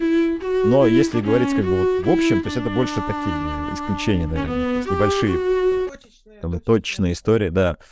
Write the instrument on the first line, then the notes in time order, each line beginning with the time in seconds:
viola
0.00 E4
0.41 F#4
0.80 E4
1.13 D4
1.24 C#4
1.62 F#4
2.04 E4
2.43 D4
4.34 C#4
4.46 B3
4.85 G4
5.27 F#4